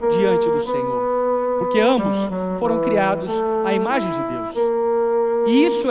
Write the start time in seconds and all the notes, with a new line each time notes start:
0.00 A#3
0.64 B3
1.97 G3
2.29 F#3
2.61 E3
3.25 A3
3.89 E4
4.54 A#3